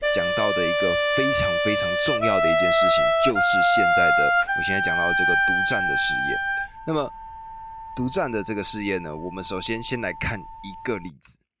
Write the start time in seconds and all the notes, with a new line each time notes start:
0.02 D5
2.20 E5
3.34 F5
4.46 G5
6.67 A5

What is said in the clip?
讲到的一个非常非常重要的一件事情，就是现在的我现在讲到这个独占的事业。那么，独占的这个事业呢，我们首先先来看一个例子。